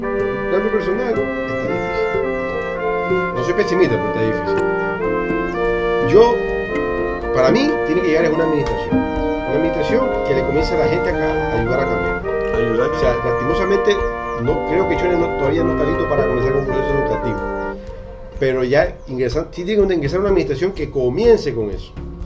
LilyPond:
<<
  \new Staff \with { instrumentName = "trumpet" } { \time 4/4 \tempo 4 = 108 d''2 e''4 f''4 | e''4 f''4 d''2 | ais'4 c''4 d''4 dis''4~ | dis''4 d''2 ais''4 |
g''2 f''2 | g''4 f''4 dis''4 d''4~ | d''2 f''2 | dis''2 d''8. c''16 ais'4 | }
  \new Staff \with { instrumentName = "horn" } { \time 4/4 b'2 c''2~ | c''2~ c''8 ais'8 a'4 | g'4 f'2 g'4 | f'2. ais'4~ |
ais'4 c''2 ais'4~ | ais'4 a'4 ais'2~ | ais'2 g'2~ | g'4 fis'8 g'8 a'4 g'4 | }
  \new Staff \with { instrumentName = "trombone" } { \time 4/4 g'2. a'4 | g'4 f'2 d'4~ | d'4 c'4 ais2 | c'4 ais2 f'8 d'8 |
dis'2. d'4 | dis'8 d'8 c'4 g'4 f'4~ | f'2 d'2 | c'2 d'2 | }
  \new Staff \with { instrumentName = "tuba" } { \time 4/4 g2 c'4 f8 a8 | c'8 ais8 a8 f8 ais4 fis4 | g4 a4 ais4 g4 | a4 ais2 d'8 ais8 |
dis'8 d'8 c'8 ais8 gis8 f8 ais4 | dis4 f4 g8 a8 ais4~ | ais2 b2 | c'4 a8 g8 fis4 g4 | }
>>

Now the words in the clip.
un cambio personal, está difícil. No soy pesimista, pero está difícil. Yo, para mí, tiene que llegar a una administración. Una administración que le comience a la gente a, ca- a ayudar a cambiar. ayudar O sea, lastimosamente, no, creo que Chone no- todavía no está listo para comenzar con un proceso educativo. Pero ya ingresan, sí tiene que ingresar una administración que comience con eso.